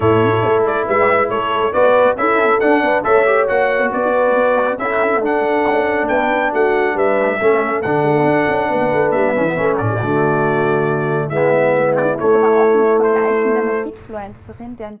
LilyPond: <<
  \new Staff \with { instrumentName = "trumpet" } { \time 4/4 \tempo 4 = 138 cis''4. d''8 e''4 cis''4 | d''4 e''4 fis''4 e''4 | fis''4 d''2 e''4 | fis''2 g''4 fis''4 |
e''2 fis''2~ | fis''4 e''4. d''4.~ | d''2 e''4. d''8 | cis''2 c''2 | }
  \new Staff \with { instrumentName = "horn" } { \time 4/4 a'2 b'4 a'4 | b'4 a'4. b'8 cis''4~ | cis''4 b'2 a'4~ | a'2 b'4 fis'4 |
b'4 a'2. | b'2~ b'8 a'16 g'16 fis'4~ | fis'2 e'2~ | e'1 | }
  \new Staff \with { instrumentName = "trombone" } { \time 4/4 e'1 | fis'4 e'4 d'4 a'8 g'8 | fis'2. e'4 | d'1~ |
d'4 cis'4 d'2~ | d'4. cis'16 b16 cis'4 a4~ | a2 b2 | a1 | }
  \new Staff \with { instrumentName = "tuba" } { \time 4/4 a,4 a4 gis4 a4 | b4 cis'4 d'4 a4 | ais4 b2 cis'4 | d'4 cis'4 b4 a4 |
g4 a4 d4 d'8 cis'8 | b8 a8 g8 e8 a8 a,8 d4~ | d2 gis2 | a1 | }
>>